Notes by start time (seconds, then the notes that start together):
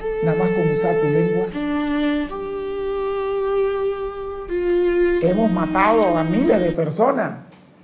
0.00 A4
1.53 D4
2.29 G4
4.49 F4
5.25 D#4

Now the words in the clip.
nada más con usar tu lengua? Hemos matado a miles de personas